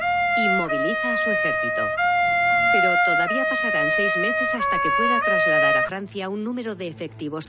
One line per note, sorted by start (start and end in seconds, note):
0.00 0.65 F5
0.68 1.97 D#5
1.97 3.27 F5
3.27 4.57 D#5
4.58 5.21 C#5
5.21 5.86 D#5